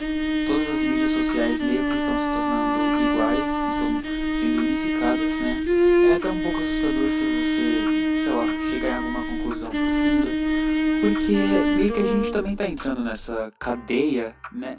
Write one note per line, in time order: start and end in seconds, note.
0.00 1.59 D#4
1.59 4.02 D4
4.03 5.65 D#4
5.66 6.20 F4
6.20 9.71 D#4
9.71 10.26 D4
10.26 11.32 D#4
11.32 11.86 D4
11.88 12.43 A#3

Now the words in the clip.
todas as mídias sociais meio que estão se tornando iguais, estão sendo unificadas, né? É até um pouco assustador se você, sei lá, chegar em alguma conclusão profunda, porque meio que a gente também está entrando nessa cadeia, né?